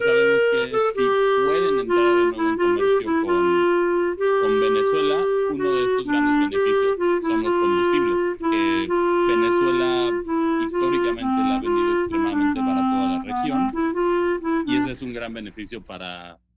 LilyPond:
\new Staff \with { instrumentName = "clarinet" } { \time 4/4 \tempo 4 = 129 ais'4. a'8 g'2 | f'4 e'8 f'8 g'8 e'8 f'4~ | f'4 g'2. | fis'4 d'4 g'4 f'8 e'8 |
f'2 e'4 f'4~ | f'2 e'4 f'4 | c'4 f'4 e'8 d'8 c'4~ | c'8 b8 c'8 e'8 f'4 e'8 d'8 | }